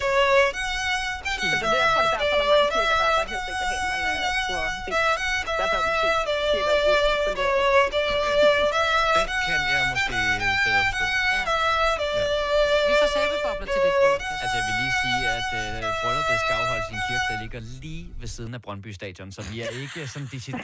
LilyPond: \new Staff \with { instrumentName = "violin" } { \time 4/4 \tempo 4 = 110 cis''4 fis''4~ fis''16 g''16 fis''8 e''4 | d''4 e''4 fis''2~ | fis''4 e''8 fis''8 e''4. d''8~ | d''4. cis''4 d''4. |
e''4 fis''4~ fis''16 g''16 fis''8 g''4 | fis''4 e''4 d''2~ | d''4 cis''4 fis''2~ | fis''4 e''2 fis''4 | }